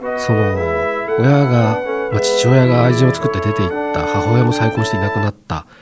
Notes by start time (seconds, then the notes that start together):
0.00 B3 F#4 B4 D#5
0.30 A3
0.53 G#3 E4 E5
1.05 A3 A4 F#5
1.59 B3 D4 B4
1.84 A3 C#4
2.10 G#3 B3 E5
2.61 E3 E4 G#4
2.89 D5
3.18 A3 A4 C#5
3.70 D4 F#5
4.50 G5
4.74 C#4 E4 A5